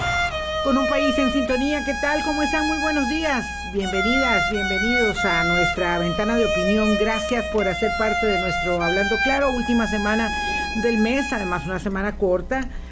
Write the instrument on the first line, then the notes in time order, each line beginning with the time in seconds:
violin
0.00 F5
0.30 D#5
1.48 G#5
3.81 F#5
3.92 F5
4.53 F#5
5.15 F5
5.76 D#5
7.58 F5
8.79 G5
9.40 G#5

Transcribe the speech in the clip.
Con un país en sintonía, ¿qué tal? ¿Cómo están? Muy buenos días. Bienvenidas, bienvenidos a nuestra ventana de opinión. Gracias por hacer parte de nuestro Hablando Claro, última semana del mes, además una semana corta